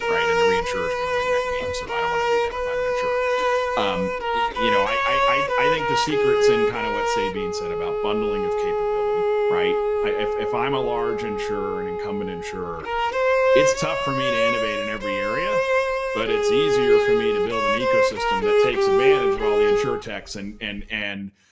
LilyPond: \new Staff \with { instrumentName = "violin" } { \time 4/4 \tempo 4 = 96 ais'4 b'2 ais'4 | b'2~ b'8. ais'8 b'8 cis''16~ | cis''8. b'8 ais'8 gis'4 ais'4 gis'16~ | gis'1~ |
gis'1~ | gis'8 ais'8 c''4 cis''2 | c''2 gis'2 | cis''8 c''8 ais'8 gis'8 g'4 gis'4 | }